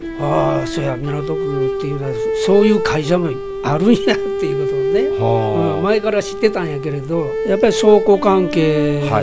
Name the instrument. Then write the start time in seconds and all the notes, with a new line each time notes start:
viola
0.01 E4
1.04 G4
2.02 A4
3.02 G4
7.12 A4
8.13 D4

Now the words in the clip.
ああそうや港区っていうのはそういう会社もあるんやっていうことをね、はあ、前から知ってたんやけれどやっぱり倉庫関係